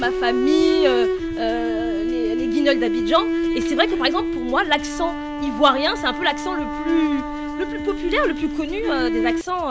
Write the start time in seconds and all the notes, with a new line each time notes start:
0.00 F#4
1.18 E4
4.74 D4
8.83 E4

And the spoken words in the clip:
ma famille, euh, euh, les, les guignols d'Abidjan. Et c'est vrai que, par exemple, pour moi, l'accent ivoirien, c'est un peu l'accent le plus, le plus populaire, le plus connu euh, des accents